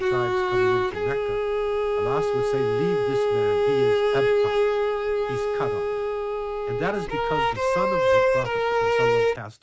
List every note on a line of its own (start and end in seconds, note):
0.00 0.91 F#4
0.94 7.07 G#4
7.09 7.55 A#4
7.55 8.44 C5
8.44 9.35 A#4